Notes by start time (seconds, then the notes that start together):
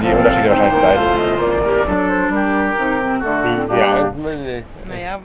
0.00 F3 C4 A4 F5
0.45 C4 D#4 C5 G5
0.70 A#3
0.94 A3 F4 F5
1.17 D#5
1.37 A#3 D5
1.63 G4 A#4
1.86 F#3 D4 A4
2.08 C5
2.29 G3 G4 A#4
2.76 C3 D#4
3.02 C4
3.18 D3 A3 F#4 A4
3.46 A#3
3.56 C4
3.67 G2 A#3 D4 G4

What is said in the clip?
die Unterschiede wahrscheinlich gleich. Wie sagt man das? Naja,